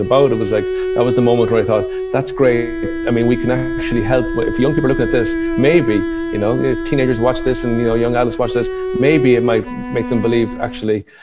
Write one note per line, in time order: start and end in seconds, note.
0.00 2.39 F#4
2.39 8.39 E4
8.42 9.62 F#4
9.63 10.83 B3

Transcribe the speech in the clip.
about. It was like that was the moment where i thought that's great. I mean we can actually help. If young people are looking at this maybe you know if teenagers watch this and you know young adults watch this maybe it might make them believe actually